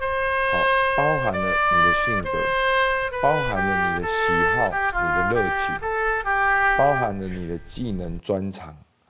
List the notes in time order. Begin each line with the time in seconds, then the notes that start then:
0.00 C5
1.32 D5
2.24 C5
3.11 B4
3.54 G4
4.02 A4
4.71 G4
4.92 F4
5.33 G4
5.81 A4
6.24 G4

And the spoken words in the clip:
好，包含了你的性格，包含了你的喜好、你的热情，包含了你的技能专长，